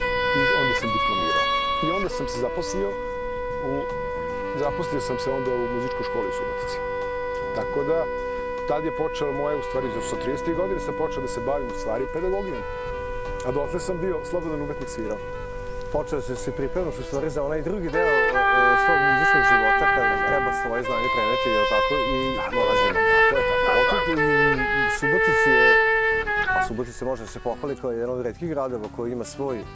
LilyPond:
\new Staff \with { instrumentName = "oboe" } { \time 4/4 \tempo 4 = 72 b'4 cis''4. b'4.~ | b'1~ | b'1~ | b'1~ |
b'1~ | b'4. a'8 g'2~ | g'4 c''2 b'8 a'8 | b'4 a'8 gis'8 a'4. gis'16 fis'16 | }